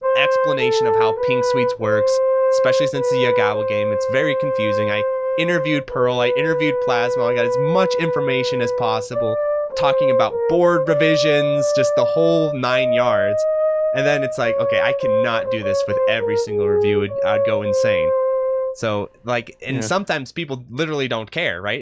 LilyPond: \new Staff \with { instrumentName = "horn" } { \time 4/4 \tempo 4 = 102 c''4 a'4 b'4 c''4~ | c''4 b'4 c''2~ | c''2 b'2~ | b'2.~ b'8 d''8~ |
d''8 c''4 ais'8 c''8 d''4.~ | d''4. dis''2~ dis''8~ | dis''8 cis''4 c''8 cis''16 c''16 cis''8 c''8 ais'8 | gis'4 cis''4 c''2 | }